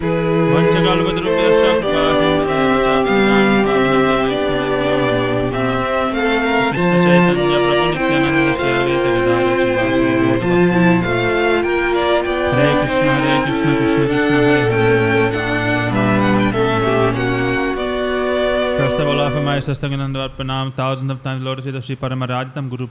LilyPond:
<<
  \new Staff \with { instrumentName = "violin" } { \time 4/4 \tempo 4 = 98 b'2 c''4 d''4 | e''4 f''4 e''4 d''4~ | d''4 e''4 f''4 a''4 | ais''4 g''4 f''8 g''4.~ |
g''4 a''4 f''4 g''8 d''8 | g''2. fis''4 | g''4 fis''4 e''8 fis''16 g''16 e''4 | fis''4 d''2. | }
  \new Staff \with { instrumentName = "violin" } { \time 4/4 gis'2 a'4 g'4~ | g'1~ | g'2 a'8 ais'8 c''4 | d''4 c''2.~ |
c''2. ais'4 | d''4 c''8 ais'8 a'2~ | a'2 b'4 a'8 g'8 | fis'1 | }
  \new Staff \with { instrumentName = "viola" } { \time 4/4 e'2. d'4 | c'4 b4 c'4 d'4~ | d'4 c'2 f'4~ | f'4 e'4 f'2 |
e'4 f'8 e'8 f'2~ | f'8 d'8 dis'4 e'4 d'4 | a4 d'2 cis'4~ | cis'4 b2. | }
  \new Staff \with { instrumentName = "cello" } { \time 4/4 e2 a4 b4 | c'4 g4 c'4 b4~ | b4 c'4 a4 f4 | ais4 c'8 ais8 a8 ais8 c'4 |
c4 f4 a4 ais4 | b4 c'4 cis'4 d'4 | cis'4 d'4 g4 a4 | ais4 b2. | }
>>